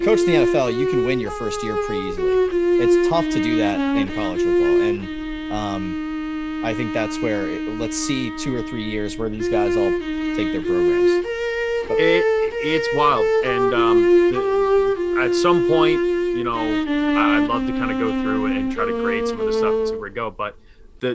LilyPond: \new Staff \with { instrumentName = "viola" } { \time 4/4 \tempo 4 = 96 f'4 fis'4 gis'4. fis'8 | f'4 dis'4 cis'8 dis'8 f'4 | dis'1~ | dis'2. f'4 |
dis'4 f'4 ais'4 a'4 | ais'4 a'8 g'8 f'4 g'4 | f'2~ f'8 dis'8 d'4 | c'2 ais4 a4 | }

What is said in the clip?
coach in the NFL, you can win your first year pretty easily. It's tough to do that in college football. And um, I think that's where it, let's see two or three years where these guys all take their programs. But it it's wild. And um, the at some point, you know, I'd love to kind of go through and try to grade some of the stuff and see where we go. But the